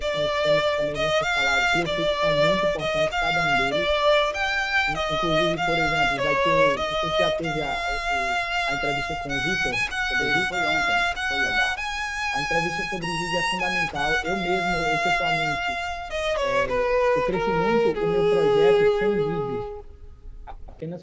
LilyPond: \new Staff \with { instrumentName = "violin" } { \time 4/4 \tempo 4 = 97 d''4. dis''8 f''4 d''4~ | d''8 dis''8 f''4 d''4 g''4 | dis''4 f''4 cis''4 dis''4 | f''2. fis''8. gis''16 |
fis''4 f''4 fis''4 gis''4~ | gis''4 ais''4 gis''8 fis''8 f''4~ | f''2 dis''8 cis''8 b'4 | ais'4 gis'2. | }